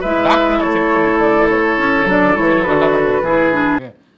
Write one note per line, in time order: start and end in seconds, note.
0.00 0.62 G#3
0.00 2.07 E4
0.00 0.58 B4
0.00 0.60 E5
0.59 1.77 A3
0.59 3.22 A4
0.59 1.18 C#5
1.19 1.48 D5
1.49 2.08 C#5
1.77 2.05 C#4
2.05 2.34 F#3
2.05 2.35 D4
2.05 2.36 D5
2.35 2.65 E3
2.35 2.64 E4
2.35 2.62 C#5
2.62 3.22 D3
2.62 3.22 F#4
2.62 3.79 B4
3.22 3.79 E3
3.22 3.52 E4
3.22 3.79 G#4
3.52 3.79 D4